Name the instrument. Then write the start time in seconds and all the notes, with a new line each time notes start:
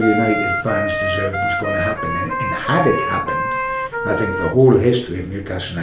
trumpet
0.00 F5
0.66 D#5
1.32 F5
1.63 D#5
1.96 C#5
2.29 C5
2.64 C#5
3.26 C5
3.92 A#4